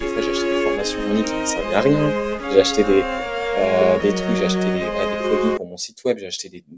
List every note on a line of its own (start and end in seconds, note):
0.00 0.78 C#4
0.00 0.80 F4
0.00 1.20 G#4
0.00 0.79 C#5
0.78 1.58 C4
0.78 1.60 D#4
0.78 2.39 D#5
1.21 1.59 A#4
1.59 2.39 G#3
1.59 3.18 G#4
1.59 2.39 C5
2.39 2.79 C#4
2.39 4.79 C#5
2.39 3.99 F5
2.83 3.22 C4
3.18 3.60 A#3
3.18 4.78 A#4
3.60 4.00 G#3
3.99 4.79 F#3
3.99 5.57 D#5
4.79 5.57 G#3
4.79 5.20 G#4
4.79 5.57 C5
5.20 5.57 F#4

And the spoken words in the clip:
Des fois, j'ai acheté des formations en ligne qui m'ont servi à rien. J'ai acheté des, des trucs, j'ai acheté des, voilà, des plugins pour mon site web, j'ai acheté des,